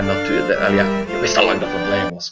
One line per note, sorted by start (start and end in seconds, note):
0.00 0.53 D4
0.00 0.53 A4
0.00 0.24 D5
0.00 0.52 F5
0.27 0.54 C5
0.52 1.07 G4
0.52 1.05 A#4
0.52 1.05 E5
0.58 1.05 G3
1.05 1.58 A3
1.05 1.34 F4
1.05 1.59 C5
1.05 1.34 F5
1.34 1.62 E4
1.34 1.61 A5
1.61 2.10 B3
1.61 2.10 D4
1.61 2.10 D5
1.61 2.10 G5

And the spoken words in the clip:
natuurlijk, ja, je wist al lang dat het Leia was.